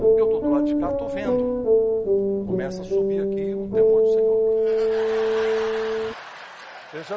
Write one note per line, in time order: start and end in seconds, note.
0.00 0.41 A3
0.41 0.83 D4
0.83 1.24 C#4
1.25 1.64 B3
1.64 2.05 A3
2.05 2.46 G3
2.50 2.88 F#3
2.88 3.71 G3
3.72 6.13 A3